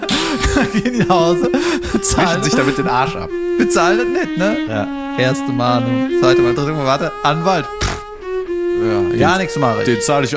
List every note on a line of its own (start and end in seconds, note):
0.01 0.95 G4
0.95 1.89 F4
1.89 3.29 G4
3.29 4.22 F4
4.22 4.69 D#4
4.70 5.64 C#4
5.64 6.09 C4
6.09 6.56 F4
6.56 8.20 G#4
8.22 8.45 F#4
8.47 9.37 F4
9.37 10.30 A#4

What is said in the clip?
Gehen die nach Hause, bezahlen, sich damit den Arsch ab. bezahlen das nicht, ne? Ja. Erste Mahnung, zweite Mal, dritte Mal, warte, Anwalt. Pff. Ja, ja, nichts mache ich. Den zahle ich